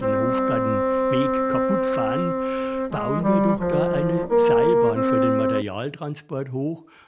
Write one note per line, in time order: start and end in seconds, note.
0.00 2.90 C4
2.90 3.22 G#3
3.22 3.56 G3
3.59 4.27 F3
4.28 4.94 A#3
4.94 5.62 C4